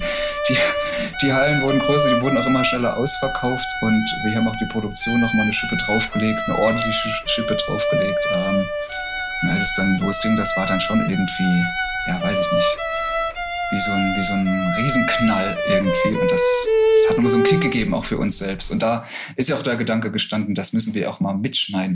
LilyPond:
\new Staff \with { instrumentName = "violin" } { \time 4/4 \tempo 4 = 108 d''2 fis''4 d''4 | e''4 fis''2.~ | fis''4 g''4 fis''4 e''4~ | e''4 d''2. |
fis''2 e''2 | fis''2 d''4 e''4 | f''2 e''2 | d''8 c''8 b'4 a'4 g'4 | }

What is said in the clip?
die, die Hallen wurden größer, die wurden auch immer schneller ausverkauft und wir haben auch die Produktion noch mal eine Schippe draufgelegt, eine ordentliche Schippe draufgelegt. Ähm, und als es dann losging, das war dann schon irgendwie, ja, weiß ich nicht, wie so ein, wie so ein Riesenknall irgendwie. Und das, das hat nochmal so einen Kick gegeben, auch für uns selbst. Und da ist ja auch der Gedanke gestanden, das müssen wir auch mal mitschneiden.